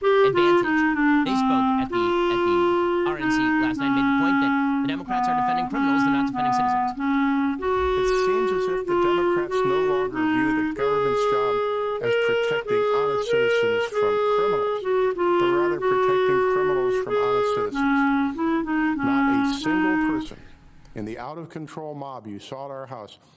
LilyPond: \new Staff \with { instrumentName = "clarinet" } { \time 4/4 \tempo 4 = 95 g'8 f'8 dis'8 d'8 c'4 f'4~ | f'4 dis'4 cis'2 | b4 cis'4 b4 cis'4 | fis'2 f'4 fis'4 |
dis'4 gis'2 ais'4 | gis'4 ais'4 gis'4. fis'8 | f'4 fis'2 gis'4 | cis'4 e'8 dis'8 cis'4 dis'4 | }